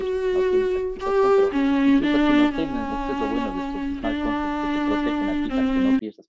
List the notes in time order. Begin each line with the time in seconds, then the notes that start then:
0.00 F#4
1.00 G4
1.51 C#4
2.02 D4
2.51 C#4
4.03 D4
5.49 C4